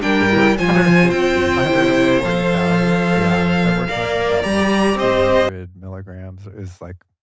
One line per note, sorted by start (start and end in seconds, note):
0.00 0.58 G3
0.00 0.28 D4
0.00 0.57 A#4
0.00 0.56 G5
0.30 0.57 E4
0.57 1.11 F3
0.57 1.67 F4
0.57 3.87 C5
0.57 1.10 G#5
1.10 1.66 C4
1.10 2.20 G5
1.67 2.22 C3
1.67 2.22 E4
2.23 3.88 F3
2.23 3.88 A4
2.23 4.42 F5
3.88 4.44 A#3
3.88 4.42 A#4
3.88 4.98 D5
4.42 4.94 G3
4.42 5.49 G4
4.42 4.97 A#5
4.94 5.49 C4
4.94 5.49 C5
4.94 5.49 D#5